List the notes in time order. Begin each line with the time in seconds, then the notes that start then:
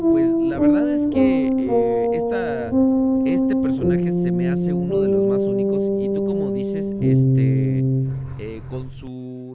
0.00 E4
0.57 D4
1.13 C4
1.68 A#3
2.70 C4
3.81 F3
4.87 G3
7.00 C3